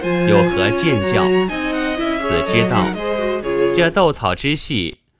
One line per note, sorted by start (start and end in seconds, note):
0.00 0.51 F3
0.00 0.99 F4
0.00 0.49 C5
0.00 1.00 G#5
0.50 0.99 C#4
0.50 1.47 C#5
1.00 1.49 F#3
1.00 1.48 F#4
1.00 1.48 A#5
1.48 1.99 C4
1.48 1.96 D#4
1.48 2.21 D#5
1.48 1.72 G#5
1.72 1.97 F#5
1.96 2.47 C#4
1.96 2.19 E4
1.96 2.46 E5
2.19 2.44 G#4
2.19 2.70 C#5
2.45 2.94 F#3
2.45 2.69 A4
2.45 2.70 D#5
2.70 2.95 D#4
2.70 2.82 C5
2.70 2.82 E5
2.82 2.94 A#4
2.82 2.93 F#5
2.93 3.42 G#3
2.93 3.18 G#4
2.93 3.42 C5
2.93 3.42 D#5
3.18 3.42 F#4
3.42 3.90 C#3
3.42 3.93 F4
3.42 3.91 G#4
3.42 3.91 C#5